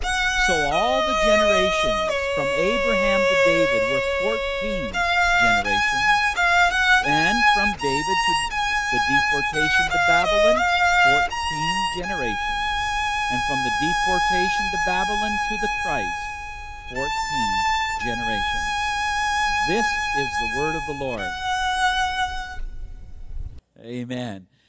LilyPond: \new Staff \with { instrumentName = "violin" } { \time 4/4 \tempo 4 = 85 fis''4 dis''2 cis''4~ | cis''2. f''4 | gis''4 f''8 fis''8 gis''4 ais''4 | gis''4. fis''8 f''8 dis''8 f''4 |
ais''4 gis''2.~ | gis''1 | a''4. gis''2~ gis''8~ | gis''2 fis''2 | }